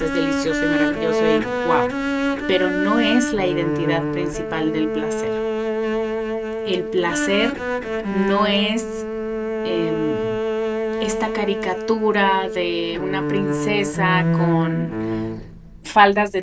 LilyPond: \new Staff \with { instrumentName = "cello" } { \time 4/4 \tempo 4 = 125 cis'4 d'4 a4 b4 | cis'4 d'2 d4~ | d4 a2.~ | a2~ a8. d'8 cis'8 b16~ |
b16 a8 g4 a2~ a16~ | a1~ | a2. d4~ | d4 e2 a,4 | }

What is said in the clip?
es delicioso y maravilloso y wow, pero no es la identidad principal del placer. El placer no es em, esta caricatura de una princesa con faldas de